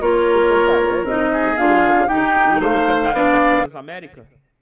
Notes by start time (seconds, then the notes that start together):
0.00 A#3 F4 A#4 C#5
1.03 C4 D#4 D#5
1.32 G#4
1.57 D4 F4 F5
2.07 D#4 G4 G5
2.59 A3 C5 F5
3.12 B3 D4 D5